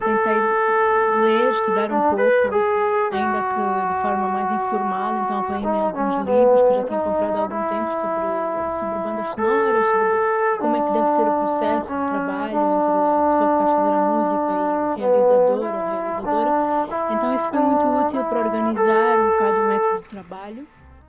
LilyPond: \new Staff \with { instrumentName = "trombone" } { \time 4/4 \tempo 4 = 96 a'2. d'8 b'8 | gis'4 fis'2.~ | fis'4 dis'8 cis'8 b4 dis'4 | e'2. a'4~ |
a'4 d'2 cis'4 | d'1 | b4 e'4 d'4 e'4 | d'4 e'4 a'2 | }